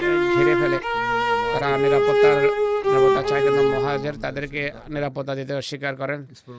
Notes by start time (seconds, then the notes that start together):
0.00 F4
0.81 A#4
1.62 G#4
2.83 G4
3.23 G#4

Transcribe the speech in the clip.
ঘিরে ফেলে, তারা নিরাপত্তার নিরাপত্তা চায়, কিন্তু মহাজের তাদেরকে নিরাপত্তা দিতে অস্বীকার করেন।